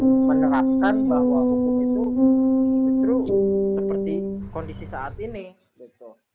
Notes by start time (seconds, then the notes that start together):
0.00 C4
1.07 B3
2.15 C4
3.27 G3